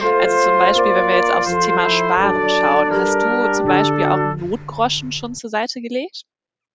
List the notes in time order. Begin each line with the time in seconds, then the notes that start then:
0.00 A3 F4 C5
0.74 A#3 D5
1.08 A#4
1.45 F3 A4 C5
1.82 E4
2.18 F#3 D4 D5
2.90 G3 A#4
3.26 G4
3.64 D3 A4
3.98 F#4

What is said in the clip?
also zum Beispiel, wenn wir jetzt aufs Thema Sparen schauen, hast du zum Beispiel auch einen Notgroschen schon zur Seite gelegt?